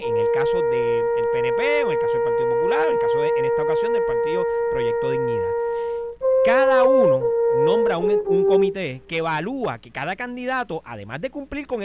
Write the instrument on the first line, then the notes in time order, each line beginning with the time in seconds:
horn
0.00 A#4
6.21 C5
7.20 A#4
7.99 G#4
8.25 G4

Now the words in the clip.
En el caso del PNP, o en el caso del Partido Popular, en el caso de, en esta ocasión del Partido Proyecto Dignidad. Cada uno nombra un, un comité que evalúa que cada candidato, además de cumplir con